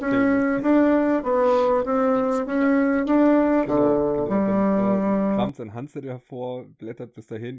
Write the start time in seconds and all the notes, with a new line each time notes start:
0.00 C#4
0.62 D4
1.22 B3
1.84 C4
2.45 C#4
3.06 D4
3.67 D3
4.29 G3